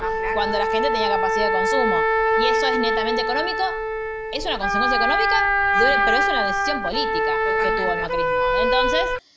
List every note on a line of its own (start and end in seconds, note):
0.00 4.60 A4
4.60 6.91 G4
6.92 8.08 A4
8.09 9.19 B4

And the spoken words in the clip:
No, claro. cuando la gente tenía capacidad de consumo. Y eso es netamente económico. Es una consecuencia económica, Sí. pero es una decisión política que tuvo el macrismo. Entonces,